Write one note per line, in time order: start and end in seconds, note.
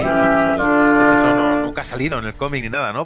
0.00 0.57 E3
0.00 0.60 C#4
0.00 0.56 G4
0.00 0.57 E5
0.56 1.72 D3
0.56 1.74 D4
0.56 1.71 F4
0.56 1.71 D5